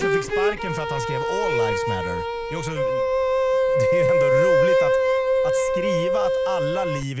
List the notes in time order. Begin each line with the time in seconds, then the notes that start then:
0.00 G4
0.29 G#4
0.57 A#4
2.74 C5